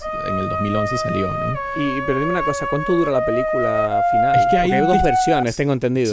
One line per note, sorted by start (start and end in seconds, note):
0.00 1.54 D#5
1.54 3.10 C#5
3.10 3.88 D#5
3.89 4.66 F5
4.67 5.43 F#5